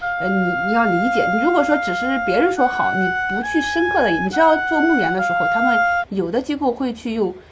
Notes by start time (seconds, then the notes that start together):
0.00 F5
2.56 F#5
3.42 G#5
4.31 F#5
5.17 F5